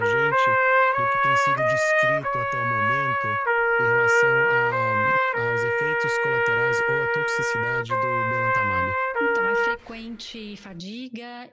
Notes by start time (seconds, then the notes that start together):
0.00 A#4
0.31 C5
0.93 C#5
1.56 D#5
2.23 C#5
3.45 A#4
4.72 C5
5.33 A#4
7.89 C5
9.15 A#4